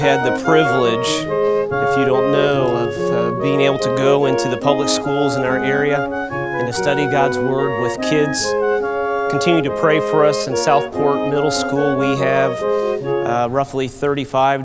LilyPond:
<<
  \new Staff \with { instrumentName = "clarinet" } { \time 4/4 \tempo 4 = 143 fis''4 f''4 dis''2 | f''4 dis''4 cis''2 | dis''2 cis''4 dis''4 | f''4 fis''4 f''8 fis''8 gis''4 |
fis''2 ais''4 gis''4~ | gis''8 fis''8 f''2 dis''4~ | dis''4 cis''4 dis''4 f''4 | fis''8 f''8 dis''2 cis''4 | }
  \new Staff \with { instrumentName = "saxophone" } { \time 4/4 ais'4 gis'8 cis''4. c''4 | cis''4 c''4 gis'4 cis''4~ | cis''4 c''4 ais'4 gis'4~ | gis'2. cis''8 b'8 |
ais'4 b'4 cis''4 dis''4 | c''4 cis''2 c''4~ | c''4 ais'4 gis'2 | cis''2 c''4 gis'4 | }
  \new Staff \with { instrumentName = "horn" } { \time 4/4 cis'8 dis'8 f'8 fis'16 gis'16 ais'4 gis'4~ | gis'4. fis'8 f'4 gis'4 | ais'4 gis'8 fis'8 f'4 dis'4 | cis'4 gis4 cis'4 f'4 |
fis'2~ fis'8 f'8 dis'4 | gis'1~ | gis'4 f'8 fis'8 f'8 dis'8 cis'4~ | cis'4 ais'4 gis'8 fis'8 f'4 | }
  \new Staff \with { instrumentName = "tuba" } { \time 4/4 ais8 c'8 cis'8 ais8 fis8 dis8 gis4 | cis4 gis4 cis4 f4 | fis4 gis4 ais4 c'4 | cis'4 c'4 cis'4 cis4 |
fis4 b4 ais4 c'4 | gis4 cis'2 gis4~ | gis4 ais4 c'4 cis'8 c'8 | ais8 gis8 fis4 gis4 cis4 | }
>>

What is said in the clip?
had the privilege if you don't know, of uh, being able to go into the public schools in our area and to study God's Word with kids. Continue to pray for us in Southport Middle School. We have uh, roughly 35